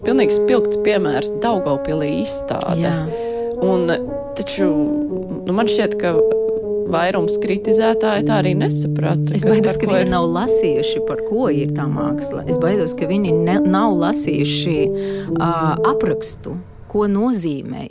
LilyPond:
\new Staff \with { instrumentName = "tuba" } { \time 4/4 \tempo 4 = 118 gis2. cis'4~ | cis'2 ais4 b4 | cis'4 d'4 fis4 gis4 | a4 gis8 fis8 gis4 a4 |
d2~ d8 a4 b8~ | b8 a2 d4 d'8 | cis'8 b4 cis'8 a8 d'4. | d4 g4 e4 a4 | }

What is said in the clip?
pilnīgi spilgts piemērs Daugaupilī izstāde. Jā. Un, taču nu, man šķiet, ka vairums kritizētāji tā arī nesaprata. Es baidos, ka, viņi ir... nav lasījuši, par ko ir tā māksla. Es baidos, ka viņi ne, nav lasījuši uh, aprakstu ko nozīmē,